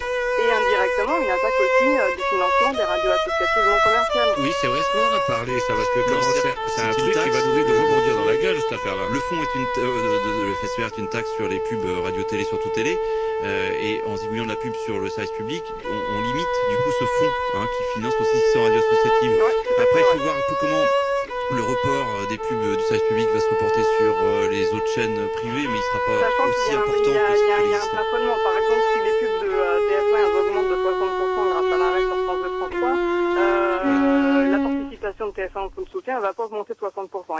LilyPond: \new Staff \with { instrumentName = "violin" } { \time 4/4 \tempo 4 = 55 b'4 c''4 cis''8 dis''8 e''8. d''16 | cis''4 b'4 a'2 | b'2 a'2~ | a'2~ a'8 b'4.~ |
b'8 a'4. b'8 cis''4 b'8~ | b'8 a'2. b'8~ | b'8 gis'4 a'4. gis'4 | fis'2 f'4 cis'4 | }